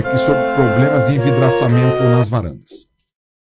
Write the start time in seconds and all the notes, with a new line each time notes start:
0.00 A3 C4 C5 F5
1.13 A#3 F4 A#4 C#5
1.69 C4 F#4 A4 D#5
1.96 A#3 A#4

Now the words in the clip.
aqui sobre problemas de envidraçamento nas varandas.